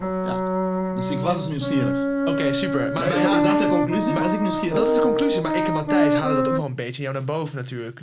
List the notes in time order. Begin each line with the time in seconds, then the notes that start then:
0.00 F#3
1.60 C#4
3.12 D4
3.88 D#4
4.69 D#3
5.43 D#4
5.87 D4
6.21 C4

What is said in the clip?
ja. dus ik was dus nieuwsgierig. Oké, super. Maar, is dat de conclusie? maar- was ik nieuwsgierig? dat is de conclusie. Maar ik en Matthijs halen dat ook wel een beetje jou naar boven natuurlijk.